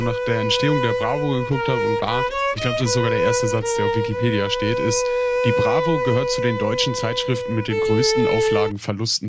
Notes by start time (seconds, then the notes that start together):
0.00 B4
1.51 A#4
2.07 B4
2.30 C#5
2.57 D#5
2.84 B4
3.61 A#4
4.11 B4
7.68 A4